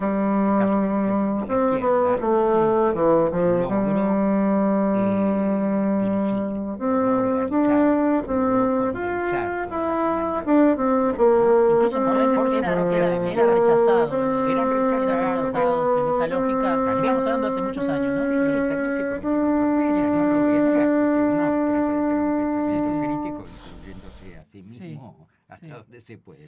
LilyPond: \new Staff \with { instrumentName = "bassoon" } { \time 4/4 \tempo 4 = 82 g2 c'8 b8 a4 | e8 f8 g2.~ | g4~ g16 c'4 d'4 c'8.~ | c'16 f'4 e'4 d'8 c'8 ais8.~ |
ais16 c'4 f4 ais4 c'8.~ | c'4~ c'16 b4 c'4.~ c'16~ | c'16 cis'2 d'4.~ d'16~ | d'1 | }